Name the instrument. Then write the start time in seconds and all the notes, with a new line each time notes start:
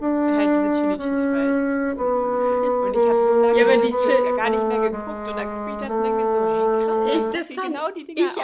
bassoon
0.00 D4
0.97 C#4
1.97 B3
2.93 A#3
3.89 B3
4.41 A3
4.91 G#3
5.87 A3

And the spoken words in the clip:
halt diese Chili Cheese Fries. Wie voll lustig. Und ich habe so lange ja, die Videos gar nicht mehr geguckt und dann gucke ich das und denke mir so, hey krass, ich, das fand, genau die Dinger Ich